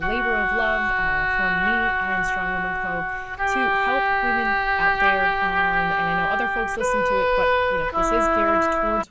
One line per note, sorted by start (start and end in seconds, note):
0.00 3.37 F#4
3.37 6.77 G4
6.79 7.92 B4
7.92 9.04 E4